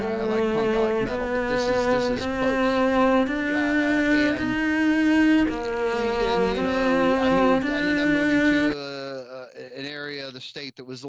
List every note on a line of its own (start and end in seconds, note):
0.00 1.07 A3
1.07 2.16 B3
2.19 3.27 C4
3.27 4.36 D4
4.37 5.46 D#4
5.48 6.55 A#3
6.55 7.62 C4
7.62 8.71 D4